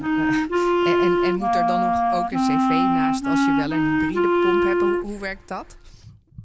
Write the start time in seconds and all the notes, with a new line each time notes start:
0.00 D#4
0.49 F4
1.39 A#3
2.31 C4
3.20 C#4
3.67 D#4
4.13 F4